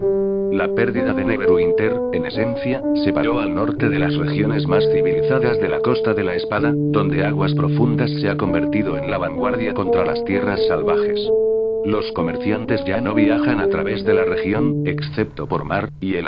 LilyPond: \new Staff \with { instrumentName = "tuba" } { \time 4/4 \tempo 4 = 128 g2 c'4 a4 | b4 cis'4 d'2 | d2 a2~ | a2 d2~ |
d2 d'4 cis'4 | b4 ais4 b8 a8 gis4 | a2 b4 cis'4 | d'4 g4 a4 d4 | }